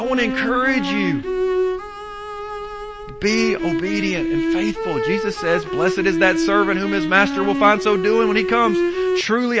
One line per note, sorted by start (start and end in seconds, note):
0.01 0.60 C4
0.62 1.22 C#4
1.23 1.78 F#4
1.78 3.27 G#4
3.27 3.57 F#4
3.59 3.83 E4
3.83 4.13 D#4
4.16 4.74 E4
4.74 5.34 A4
5.35 5.65 G#4
5.66 5.96 F#4
5.96 6.81 E4
6.81 7.11 D#4
7.13 7.72 C#4
7.73 8.62 F#4
8.64 8.92 F4
8.92 9.21 F#4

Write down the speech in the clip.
want to encourage you. Be obedient and faithful. Jesus says, blessed is that servant whom his master will find so doing when he comes. Truly,